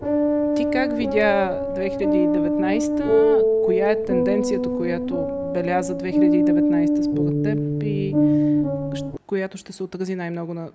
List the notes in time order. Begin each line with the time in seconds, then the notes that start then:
0.01 D4
1.02 C#4
2.01 D4
3.06 A3
4.08 B3
5.09 C#4
6.11 D4
7.12 D3
8.12 D4
8.62 C#4